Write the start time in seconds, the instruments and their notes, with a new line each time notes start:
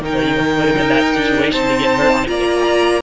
0.00 cello D#3, viola D#4, violin A#4 G5
0.78 cello D#4
1.14 cello D4
1.51 cello C4, violin C5 A5
2.26 cello A#3, viola F4, violin D5 A#5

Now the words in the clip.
to even put him in that situation to get hurt on a kickoff.